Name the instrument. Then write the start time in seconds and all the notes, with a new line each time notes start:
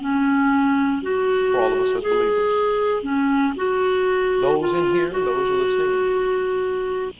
clarinet
0.00 C#4
1.02 F#4
2.01 G#4
3.02 C#4
3.56 F#4
4.59 F4
5.10 F#4